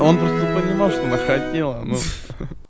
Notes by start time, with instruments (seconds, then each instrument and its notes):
0.00 cello E3, viola B3, violin G#4 E5
0.45 viola E4
0.81 cello B2, violin B4 F#5
1.24 viola D#4